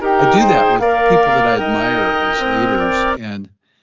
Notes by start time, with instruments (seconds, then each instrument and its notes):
0.00 bassoon D#4, clarinet G4, oboe A#4, flute G5
0.39 clarinet G#4, oboe C5
0.78 bassoon A#3, clarinet A#4, oboe D5, flute F5
1.55 bassoon D#4, oboe D#5, flute G5
2.38 bassoon C4
2.78 oboe D5